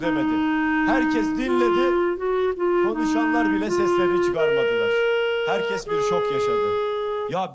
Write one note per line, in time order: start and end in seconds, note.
0.00 1.44 D#4
1.44 2.16 F4
2.16 2.53 F#4
2.56 2.91 F4
2.91 3.65 D#4
3.66 4.35 F4
4.35 5.81 A#4
5.85 7.31 G#4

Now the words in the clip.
demedi. Herkes dinledi. Konuşanlar bile seslerini çıkarmadılar. Herkes bir şok yaşadı. Ya